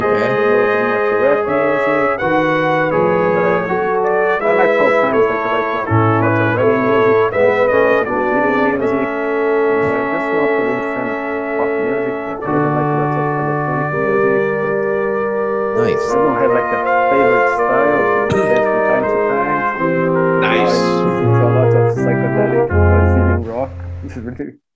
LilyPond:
<<
  \new Staff \with { instrumentName = "trumpet" } { \time 4/4 \tempo 4 = 82 dis''2 e''4 fis''4 | cis''4. d''8 e''4 cis''4 | a'8 b'8 cis''4 e''8 dis''8 d''4 | e''1~ |
e''4 d''2.~ | d''2~ d''8 dis''8 f''4 | d''4 dis''8 d''8 c''4. ais'8 | gis'2 g'4 f'4 | }
  \new Staff \with { instrumentName = "horn" } { \time 4/4 c''2 cis''4 b'4~ | b'4 a'4 b'4 a'4 | e'4 a'4 b'4 fis'8 gis'8 | a'1~ |
a'2. ais'4~ | ais'2. c''4 | ais'2~ ais'8 gis'8 g'4 | f'2 e'4 c'4 | }
  \new Staff \with { instrumentName = "trombone" } { \time 4/4 gis'2. fis'4 | gis'4 fis'4 e'2 | cis'4 e'4 b8 cis'8 d'4 | cis'1~ |
cis'4 fis'2 g'4~ | g'2 f'2~ | f'4 dis'4. f'8 c'4~ | c'4 cis'8 ais8 g8 gis16 ais16 gis4 | }
  \new Staff \with { instrumentName = "tuba" } { \time 4/4 gis2 cis'4 dis4 | f4 fis4 gis4 a4 | a,4 a4 gis8 a8 b4 | a1~ |
a4 d2 g4~ | g4. a8 ais4. a8 | ais8 gis8 g4 gis4 e4 | f4 ais,4 c4 f,4 | }
>>